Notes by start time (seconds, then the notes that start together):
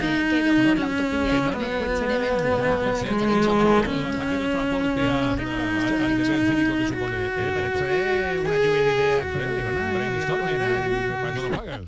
0.00 D#4
0.77 C#4
1.52 B3
3.08 G#3
3.85 C#4
5.38 D#4
6.92 F#4
8.45 G#4
9.20 F#4